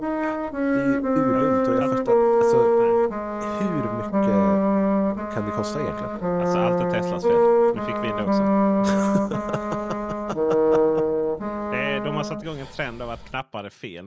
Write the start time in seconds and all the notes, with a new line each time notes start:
0.00 D#4
0.52 C#4
1.02 C4
2.05 A#3
3.09 G#3
4.11 G3
5.15 G#3
6.20 F3
7.21 A#3
7.75 G#3
8.24 G3
9.31 G#3
10.34 D#3
11.39 G#3